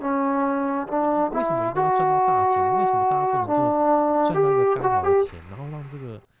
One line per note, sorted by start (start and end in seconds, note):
0.00 0.87 C#4
0.87 1.31 D4
1.33 1.75 E4
1.75 3.47 F#4
3.47 4.34 D4
4.34 4.77 G4
4.82 5.03 F#4
5.03 5.25 G4